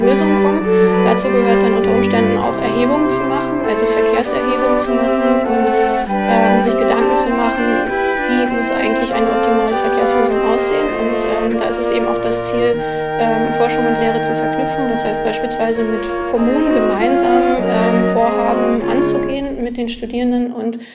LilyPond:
<<
  \new Staff \with { instrumentName = "flute" } { \time 4/4 \tempo 4 = 99 d''1 | c''2. d''4 | e''4 fis''4 g''4 e''8 a''8 | g''2. f''4 |
g''8 f''8 dis''2 d''4~ | d''4 g''2.~ | g''2 cis''4 dis''4 | f''4 dis''2 cis''4 | }
  \new Staff \with { instrumentName = "viola" } { \time 4/4 b'4 a'8 b'8 c''4 b'4 | g'2 a'4 g'4~ | g'4 a'4 b'4 g'4 | c''4 b'4 c''4 d''4~ |
d''4 c''2 ais'4~ | ais'1~ | ais'2. gis'8 fis'8 | f'4 ais'4 gis'8 fis'8 f'4 | }
  \new Staff \with { instrumentName = "horn" } { \time 4/4 g'4 a'4 g'4. f'8 | e'2. d'4 | c'2 d'4 c'8 d'8 | e'8 f'8 g'8 f'8 e'4 a'4 |
g'2 f'2~ | f'4 dis'2.~ | dis'2 f'4 dis'4 | cis'2 c'4 gis4 | }
  \new Staff \with { instrumentName = "cello" } { \time 4/4 g4 fis4 g4 g,4 | c2 a4 b4 | c'4 a4 g4 c'4~ | c'8 d'8 e'8 d'8 c'2 |
b4 c'8 ais8 a4 ais4 | ais,4 dis2.~ | dis2 ais4 c'4 | cis'4 fis4 gis4 cis4 | }
>>